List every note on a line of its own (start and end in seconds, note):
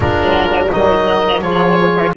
0.00 0.70 G#3
0.00 0.68 D4
0.00 0.69 F4
0.00 0.72 A#4
0.71 1.41 F#3
0.71 1.42 D#4
0.71 1.43 A#4
0.71 1.41 D#5
1.41 2.12 F3
1.41 2.13 F4
1.41 2.13 G#4
1.41 2.13 C#5